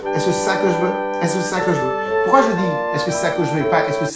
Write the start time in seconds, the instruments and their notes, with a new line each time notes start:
0.00 tuba G3, trombone D4, horn B4, trumpet G5
1.53 tuba F#3, trombone A4, horn D5, trumpet A5
1.80 tuba G3
2.04 tuba A3, horn C#5
2.35 trombone G4
2.56 tuba A#3, trombone F4, horn D5
3.08 trombone E4, trumpet G5
3.36 trombone D4
3.58 tuba A3, trombone E4, horn C#5